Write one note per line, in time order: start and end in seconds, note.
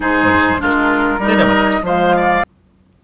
0.00 0.61 G#2
0.00 0.58 D#4
0.00 0.60 G#4
0.00 0.62 C5
0.58 1.18 G#3
0.58 1.19 D4
0.58 1.20 F4
0.58 1.23 A#4
1.18 1.79 G3
1.18 1.82 D#4
1.18 1.81 A#4
1.18 1.84 D#5
1.82 2.43 F3
1.82 2.44 G#3
1.82 2.15 C5
1.82 2.44 F5
2.15 2.44 D5